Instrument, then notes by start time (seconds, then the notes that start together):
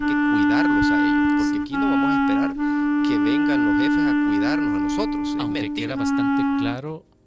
clarinet
0.00 D4
1.69 C#4
2.55 D4
5.92 C#4